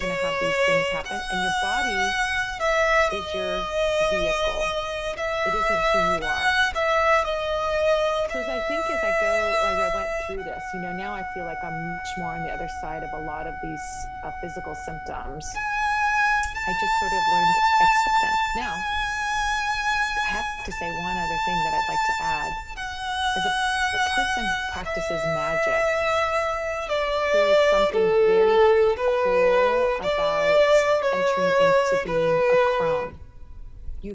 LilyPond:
\new Staff \with { instrumentName = "violin" } { \time 4/4 \tempo 4 = 58 cis''4 fis''4. e''8 dis''4~ | dis''4 e''4 fis''8 e''8 dis''4 | e''2 fis''2~ | fis''2. gis''4 |
a''2 gis''2 | a''2 fis''2 | e''2 d''4 a'4 | b'4 d''4 cis''4 b'4 | }